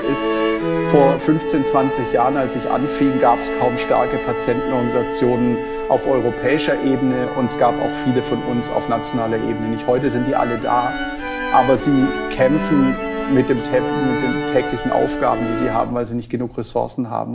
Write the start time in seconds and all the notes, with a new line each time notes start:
0.00 A3 E4 A4 C#5
0.59 E3 G#4 B4
0.89 D4
1.19 A3 C#4 A4
2.37 E5
5.89 D4 F#5
7.07 D3
10.00 D4
10.31 E5
10.58 C#4 F#5
11.18 B3 B4 G5
11.78 A3 F#4 F#5
12.35 G3 B4 E5
12.94 A3 C#4 A4
13.54 D3 D4 F#5
14.72 D4
15.28 E4 E5
15.35 C#4